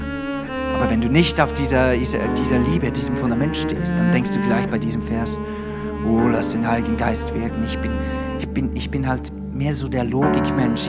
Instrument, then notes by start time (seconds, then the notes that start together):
cello
0.00 C#4
0.47 C4
0.94 A#3
1.89 G#3
2.79 C#3
3.29 D#3
3.78 F3
4.20 G3
4.70 G#3
6.55 A#3
7.48 C4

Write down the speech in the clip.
Aber wenn du nicht auf dieser, dieser Liebe, diesem Fundament stehst, dann denkst du vielleicht bei diesem Vers, oh, lass den Heiligen Geist wirken. Ich bin, ich bin, ich bin halt mehr so der Logikmensch.